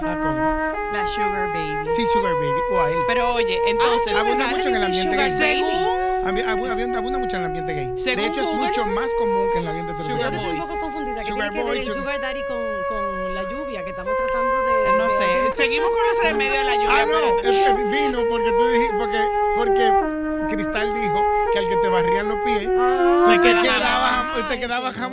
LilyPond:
\new Staff \with { instrumentName = "flute" } { \time 4/4 \tempo 4 = 81 dis'4 gis'4. ais'8 b'4~ | b'8 ais'4 gis'8 fis'2~ | fis'2. gis'4 | ais'4 gis'2. |
cis''2. c''4~ | c''4 ais'4 gis'4 ais'8 g'8 | gis'8 ais'4 gis'4 g'8 dis'4 | gis'4 ais'4 gis'8 fis'8 f'4 | }